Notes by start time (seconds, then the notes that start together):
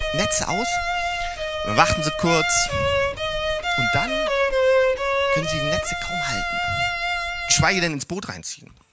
0.00 D#5
0.49 F5
1.36 D#5
2.24 F5
2.68 C#5
3.16 D#5
3.62 F5
4.07 D#5
4.27 C#5
4.50 C5
4.97 C#5
5.42 D#5
5.84 F5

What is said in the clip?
Netze aus. Und dann warten sie kurz. Und dann können sie die Netze kaum halten. Geschweige denn ins Boot reinziehen.